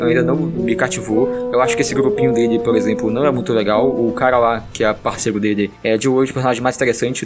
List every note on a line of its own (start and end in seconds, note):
0.00 0.53 E3
0.56 1.09 F#3
1.11 1.62 B3
1.62 1.88 A#3
1.89 2.16 G#3
2.16 2.67 A#3
2.67 3.21 B3
3.21 3.74 F#3
3.74 4.27 B3